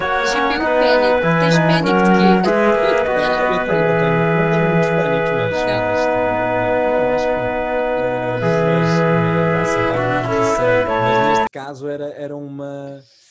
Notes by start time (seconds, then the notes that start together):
0.00 A#3 F#4 C#5 F#5
0.32 C#4
0.59 B3 D#4 B4
1.21 E3 E4 G#5
1.52 D#4
1.81 F#3 C#4 A#4 F#5
2.43 G#3 G#4 B4 E5
2.74 A#3
3.03 B3 F#4 D#5
3.67 E3 G#4 E5
5.49 B3 D#4 F#5
8.39 E3 G#4 E5
9.64 E4
9.96 D4 F#4
10.24 C#4 E4 A4
10.56 B3 B4
10.85 A3 C#5 A5